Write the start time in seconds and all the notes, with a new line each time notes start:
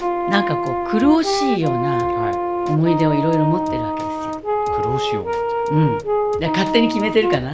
0.00 F4
1.22 G4
1.58 F4
2.81 D#4
4.42 G#4
5.23 A#4
6.03 G#4
6.40 D#4
7.18 F4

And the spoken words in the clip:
なんかこう苦しいような思い出をいろいろ持ってるわけですよ。苦しい思い出、うん、勝手に決めてるかな。